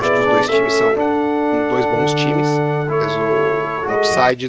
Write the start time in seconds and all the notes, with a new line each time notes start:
0.00 B3 E4 G#4 D5
0.23 D4
0.48 A3 C#4 A4 E5
0.95 D4 F#5
1.93 D3
2.88 A3 E4 C#5
3.82 G#3 F#4 D#5
4.10 F#3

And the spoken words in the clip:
acho que os dois times são dois bons times. Mas o, o upside